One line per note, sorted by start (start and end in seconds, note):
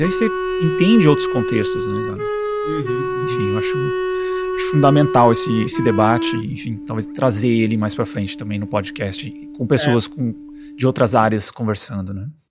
0.02 2.15 F#4
2.15 2.83 G#4
2.83 5.69 F#4
5.71 6.43 E4
6.43 11.41 D4